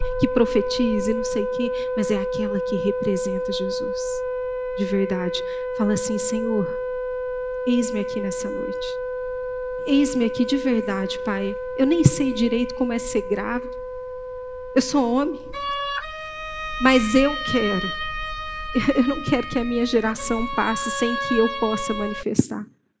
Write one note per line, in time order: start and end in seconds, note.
0.00 15.52 B4
15.52 16.01 C#5
16.01 20.14 D#5
20.17 22.23 C#5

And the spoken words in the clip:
Que profetize, não sei o quê, mas é aquela que representa Jesus. De verdade. Fala assim: Senhor, eis-me aqui nessa noite. Eis-me aqui de verdade, Pai. Eu nem sei direito como é ser grávido. Eu sou homem. Mas eu quero. Eu não quero que a minha geração passe sem que eu possa manifestar